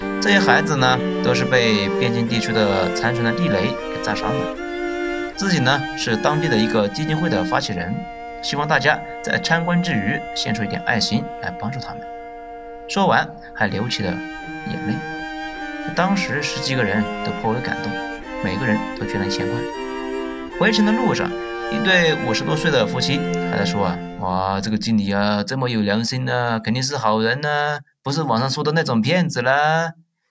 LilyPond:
<<
  \new Staff \with { instrumentName = "violin" } { \time 4/4 \tempo 4 = 79 g'4 d''2 f''4 | d''4 dis''4 f''4 g''4 | gis''4 g''4 f''2~ | f''1~ |
f''2 g''2~ | g''2 f''4 g''4 | a''4 ais''2 a''4 | g''2 f''2 | }
  \new Staff \with { instrumentName = "violin" } { \time 4/4 d'4 a'4 ais'4 c''4~ | c''8 ais'4 a'8 ais'2~ | ais'1~ | ais'1~ |
ais'1~ | ais'4 c''2 ais'4 | c''4 ais'4 g'4 c''4 | d''4 c''8 ais'8 a'2 | }
  \new Staff \with { instrumentName = "viola" } { \time 4/4 ais4 d'4 g'4 f'4~ | f'4 dis'4 f'4 dis'4 | f'4 dis'4 d'2~ | d'1~ |
d'2 dis'2~ | dis'2. d'4 | dis'4 f'4 c'4 f'4~ | f'4 e'4 c'2 | }
  \new Staff \with { instrumentName = "cello" } { \time 4/4 g4 fis4 g4 a4 | ais4 c'4 d'4 dis'4 | d'4 dis'4 ais2~ | ais1~ |
ais2 dis'4 dis4 | dis'8 d'8 c'8 ais8 gis4 ais4 | c'4 d'4 e'4 f'4 | ais4 c'4 f2 | }
>>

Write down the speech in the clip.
这些孩子呢，都是被边境地区的残存的地雷给炸伤的。自己呢是当地的一个基金会的发起人，希望大家在参观之余献出一点爱心来帮助他们。说完还流起了眼泪。当时十几个人都颇为感动，每个人都捐了一千块。回程的路上，一对五十多岁的夫妻还在说啊：“哇，这个经理啊，这么有良心呢，肯定是好人呢，不是网上说的那种骗子啦。”